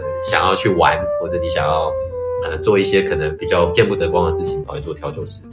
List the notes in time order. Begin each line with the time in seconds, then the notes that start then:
0.00 C5
0.85 D5
1.26 C5
2.10 B4
2.55 G4
3.38 A4
3.80 G4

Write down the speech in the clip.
想要去玩，或者你想要呃做一些可能比较见不得光的事情，跑去做调酒师？